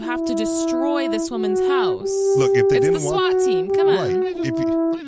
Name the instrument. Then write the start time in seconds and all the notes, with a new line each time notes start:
horn
0.00 E4
1.31 F#4
2.00 G4
3.00 F#4
3.65 G4
3.98 F#4
4.33 E4